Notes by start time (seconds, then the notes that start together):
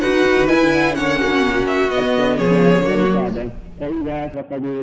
0.00 D#4 F#4 B4 F#5
0.48 E4 G#5
0.93 A#3 C#4 C#5 F#5
1.19 F#4
1.66 E5
1.88 B3 D#5
2.37 F3 G#4 C#5
2.82 F#3 A#3 F#4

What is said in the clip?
من صفة هذه الأمة التوجه إلى الكعبة. فإذا فقدوا